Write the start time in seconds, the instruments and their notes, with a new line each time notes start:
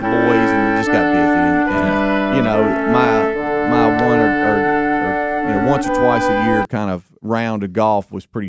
0.00 bassoon C#4, clarinet E4, oboe A4, flute G5
0.84 bassoon D4, clarinet D4, flute F#5
1.66 oboe B4, flute E5
1.72 bassoon G3
2.51 bassoon A3, clarinet C#4, oboe A4
3.33 bassoon D3, clarinet D4, flute F#5
5.03 bassoon D4
5.41 bassoon C#4
5.82 bassoon B3, oboe B4, flute G5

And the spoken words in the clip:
the boys, and they just got busy, and and Yeah. you know my my one or, or or you know once or twice a year kind of round of golf was pretty